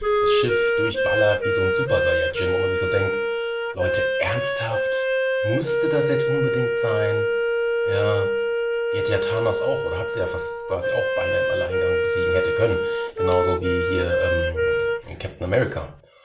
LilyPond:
\new Staff \with { instrumentName = "clarinet" } { \time 4/4 \tempo 4 = 128 gis'4 ais'4 c''4 ais'4 | c''4 ais'2. | c''4 cis''4 c''2 | ais'1~ |
ais'1~ | ais'2. c''4~ | c''4 ais'2. | a'4 ais'4 c''4 ais'4 | }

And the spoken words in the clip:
das Schiff durchballert wie so ein Super Saiyajin, wo man sich so denkt, Leute, ernsthaft? Musste das jetzt unbedingt sein? Ja, die hätte ja Thanos auch, oder hat sie ja fast quasi auch beinahe im Alleingang besiegen hätte können. Genauso wie hier ähm, Captain America.